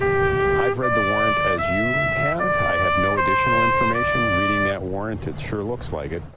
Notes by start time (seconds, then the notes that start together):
0.00 G4
0.81 D5
1.58 E5
2.38 D5
3.16 C5
3.93 D5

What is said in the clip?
I've read the warrant as you have. I have no additional information. Reading that warrant, it sure looks like it.